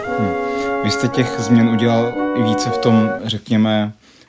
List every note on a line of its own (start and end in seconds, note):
0.00 0.55 B3
0.00 2.15 C#4
0.00 1.05 G#4
0.00 1.07 F5
0.55 1.08 C#4
1.10 2.12 A#3
1.10 2.12 A#4
1.10 3.19 F#5
2.12 2.65 D4
2.12 3.19 F#4
2.12 2.64 B4
2.66 3.19 A#3
2.66 3.19 C#5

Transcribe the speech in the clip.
Hmm. Vy jste těch změn udělal více v tom, řekněme,